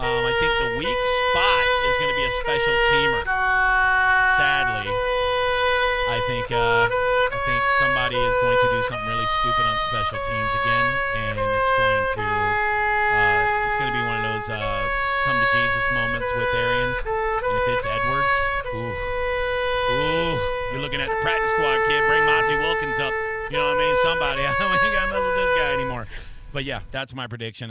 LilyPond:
\new Staff \with { instrumentName = "oboe" } { \time 4/4 \tempo 4 = 74 ais'4 b'2 ais'4 | fis'2 b'2 | ais'8 b'8 cis''4 b'4 dis''4~ | dis''8 cis''4. c''4 gis'4~ |
gis'2 cis''2 | b'4 a'8 b'8 cis''4 b'4~ | b'2 a'2~ | a'4 b'4 cis''4 b'4 | }